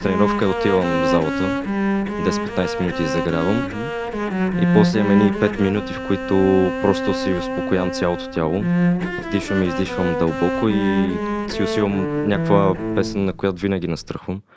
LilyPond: \new Staff \with { instrumentName = "cello" } { \time 4/4 \tempo 4 = 146 gis4 ais4 c'4 cis'4 | g4 gis4 ais4 c'4 | cis'4 ais4 gis8 fis8 f4 | g4 gis8 ais8 c'2~ |
c'1~ | c'4 f4 f'8 e'8 d'8 c'8 | b4 c'4 g4 gis4 | a4 d4 e4 a,4 | }